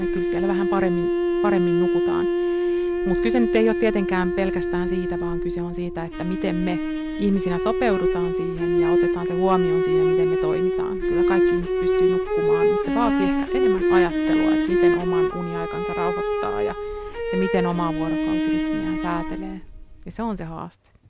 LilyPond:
\new Staff \with { instrumentName = "viola" } { \time 4/4 \tempo 4 = 98 f'1~ | f'1~ | f'2 dis'2 | fis'2 f'4 fis'4~ |
fis'2 f'4 fis'4 | gis'4 cis'4 fis'8 f'8 dis'4 | f'8 fis'8 gis'2. | ais'4 dis'2. | }